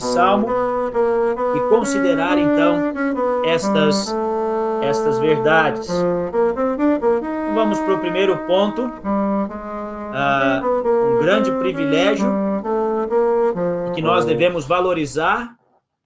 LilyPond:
\new Staff \with { instrumentName = "bassoon" } { \time 4/4 \tempo 4 = 133 b,4 b4 ais4 b4 | cis'4 d'4. cis'8 b4 | g4 a2.~ | a4 f4 ais8 c'8 d'8 ais8 |
dis'1 | g4 gis2 cis'8 b8 | ais4 c'4 cis'4 g4 | a4 ais4 f4 ais,4 | }